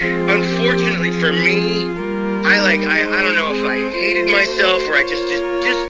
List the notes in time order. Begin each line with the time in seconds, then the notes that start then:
0.00 F3 G#3 C4 F4
0.46 A#3 G4
0.96 C4 F4 G#4
1.95 G3 A#3 A#4
2.44 D#4
2.92 G#3 C5
3.44 C4 G#4
3.91 A3 F4 C5
4.43 F#4
4.91 A#3 F4 C#5
5.40 A#4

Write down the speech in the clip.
unfortunately for me, I like, I, I don't know if I hated myself or I just, just, just